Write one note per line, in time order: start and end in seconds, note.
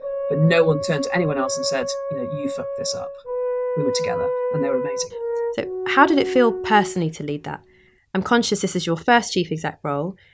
0.00 3.24 C#5
3.24 5.10 B4
5.11 5.58 A#4
5.58 6.98 F#4